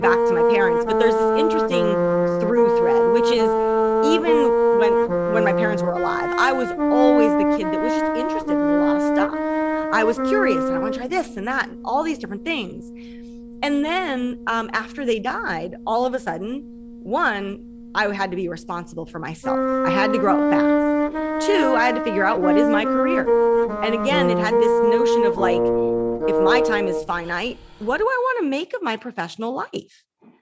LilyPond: \new Staff \with { instrumentName = "bassoon" } { \time 4/4 \tempo 4 = 71 ais4 a4 f4 ais4 | a4 ais4 f4 f'4 | d'4 dis'4 d'4 dis'4 | c'4 ais2.~ |
ais1~ | ais2. c'4 | d'4 dis'4. d'8 c'8 ais8 | gis8 f8 ais4 ais,4 dis4 | }